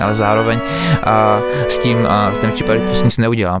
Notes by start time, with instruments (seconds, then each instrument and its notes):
0.00 cello A#3, viola C#4, violin C#5 F#5
0.51 violin E5
1.03 cello B3, viola F#4, violin B4 D5
1.60 cello A3
2.05 cello G#3, viola B3, violin E5
2.58 cello F#3, violin A4 D5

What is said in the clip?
ale zároveň a s tím, a s tím případem prostě nic neudělám.